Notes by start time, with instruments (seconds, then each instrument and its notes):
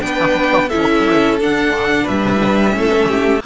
0.00 cello B3, viola D4, violin B4 G5
0.68 viola E4, violin A4 E5
0.75 cello C#4
1.40 cello D4, viola D4, violin F#5
2.03 cello G3, violin B4 E5
2.71 cello A3, viola C#4, violin A4
3.07 violin G4